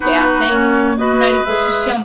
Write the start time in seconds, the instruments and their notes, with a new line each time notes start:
0.00 bassoon B3, clarinet D#4, oboe F#4, flute B4
0.47 bassoon A#3, clarinet C#4, flute C#5
0.97 bassoon B3, clarinet F#4, oboe B4, flute D#5
1.44 bassoon G#3, clarinet G#4, flute E5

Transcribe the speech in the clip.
le hacen una liposucción,